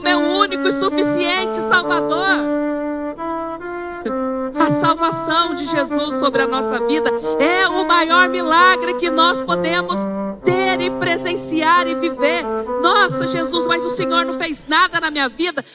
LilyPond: \new Staff \with { instrumentName = "bassoon" } { \time 4/4 \tempo 4 = 133 d'4 cis'4 d'4 a4 | d4 d'2 e'4 | f'4 c'4 d'4 e'4 | f'8 e'8 d'8 c'8 ais8 a8 ais4 |
dis4 dis'4 c'4 b4 | c'4 f4 g4 c4~ | c2 c'4 b8 a8 | b4 c'4 b4 c'4 | }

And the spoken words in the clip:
meu único e suficiente Salvador. A salvação de Jesus sobre a nossa vida é o maior milagre que nós podemos ter e presenciar e viver. Nossa, Jesus, mas o Senhor não fez nada na minha vida.